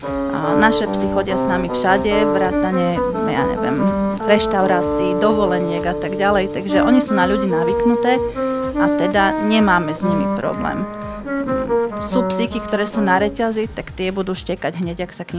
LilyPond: \new Staff \with { instrumentName = "bassoon" } { \time 4/4 \tempo 4 = 144 cis4 d4 g,4 c4 | b,8 c8 d4 d'8 c'8 b8 a8 | b8 a8 g4 a4 d4~ | d1 |
d'4 c'4 ais2 | c'4 d'4 dis'2 | g4 gis2 cis'8 c'8 | ais8 gis8 fis4 gis4 cis4 | }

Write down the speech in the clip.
Uh, naše psy chodia s nami všade, vrátane, ja neviem, reštaurácií, dovoleniek a tak ďalej, takže oni sú na ľudí navyknuté a teda nemáme s nimi problém. Mm, sú psíky, ktoré sú na reťazi, tak tie budú štekať hneď, ak sa k